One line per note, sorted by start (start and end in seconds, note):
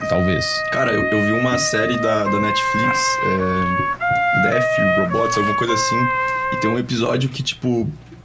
0.00 2.25 D#5
2.25 3.38 C5
3.39 3.95 C#5
4.00 4.51 F5
4.51 5.08 D#5
5.09 5.66 C#5
5.67 6.80 C5